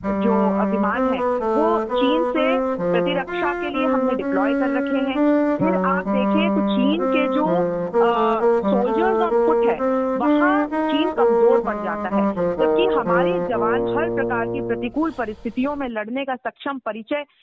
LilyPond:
\new Staff \with { instrumentName = "bassoon" } { \time 4/4 \tempo 4 = 129 g2 c'8 b8 a4 | b4 c'4 f4 f'4 | c'4 cis'2 d'4 | fis4 g2 c'4 |
f4 ais8 a8 ais8 g8 a4 | ais4 c'4 d'4 dis'4 | ais4 gis4 g8 f8 dis4 | f4 ais,2. | }